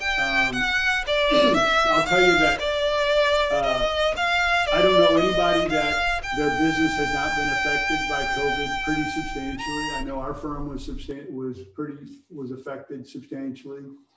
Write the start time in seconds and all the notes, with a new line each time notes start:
0.00 G5
0.52 F#5
1.07 D5
1.54 E5
2.05 F5
2.59 D5
3.63 D#5
4.16 F5
4.66 D5
5.17 D#5
5.69 F5
6.23 G5
9.57 A#5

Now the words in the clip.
Um, I'll tell you that uh, I don't know anybody that their business has not been affected by COVID pretty substantially. I know our firm was substan- was pretty was affected substantially.